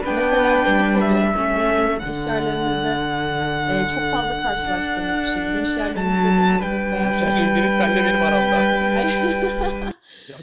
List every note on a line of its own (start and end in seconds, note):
0.00 0.66 B3
0.00 1.35 D4
0.00 1.32 B4
0.00 1.00 G5
0.66 1.32 G3
1.00 1.99 E5
1.32 2.01 A3
1.32 1.98 C#4
1.32 6.58 A4
1.98 4.64 D3
1.98 9.89 D4
1.98 5.94 F#5
4.64 5.95 D4
5.95 6.61 F#3
5.95 6.61 A5
6.58 9.91 G3
6.58 9.88 B4
6.58 9.91 G5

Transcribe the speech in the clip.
mesela dedikodu bu bizim iş yerlerimizde e, çok fazla karşılaştığımız bir şey. Bizim iş yerlerimiz dediğim hani bu beyaz iş yerlerim dediğin senle benim aramda. ya